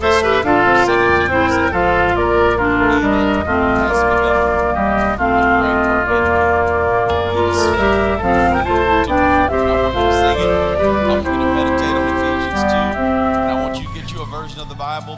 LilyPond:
<<
  \new Staff \with { instrumentName = "flute" } { \time 4/4 \tempo 4 = 139 e''4 f''4 g''2 | f''4 d''4 ais'4 dis''4~ | dis''4 d''2 dis''4 | f''4 dis''4 d''2~ |
d''2 e''4 f''8. g''16 | a''4 g''4 e''4 f''4 | d''2 c''2~ | c''4 d''4 e''2 | }
  \new Staff \with { instrumentName = "oboe" } { \time 4/4 c''8 b'8 a'4 d''4 c''8 ais'8 | a'4 ais'4 f'4 ais'4 | f'2. g'4 | f'1~ |
f'4 ais'2 a'8. ais'16 | c''4 d''4 c''2~ | c''4 b'4 g'2~ | g'1 | }
  \new Staff \with { instrumentName = "clarinet" } { \time 4/4 a'8 g'8 f'2 e'4 | f'2 d'2 | c'4 ais2. | c'2 ais2~ |
ais4 f'4 g'4 c'4 | f'8 e'8 d'4 g'4 f'4 | a'4 g'8 f'8 e'2~ | e'4 b4 c'2 | }
  \new Staff \with { instrumentName = "bassoon" } { \time 4/4 a4 d'8 c'8 ais4 c'4 | f4 ais4. a8 g4 | a4 ais2 g4 | a2 ais2~ |
ais4. a8 g4 f4 | a4 b4 c'4 a4 | f4 g4 c2~ | c4 g4 c'2 | }
>>